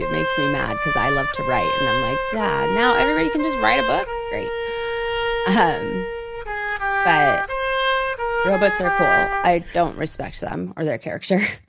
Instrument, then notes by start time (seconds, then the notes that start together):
oboe
0.00 C5
0.67 D5
1.35 C5
2.38 A#4
3.37 C5
4.06 A#4
6.45 G#4
6.79 G4
7.48 C5
8.18 A#4
8.51 G#4
8.83 G4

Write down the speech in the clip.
It makes me mad because I love to write, and I'm like, Dad, now everybody can just write a book. Great. Um, but robots are cool. I don't respect them or their character.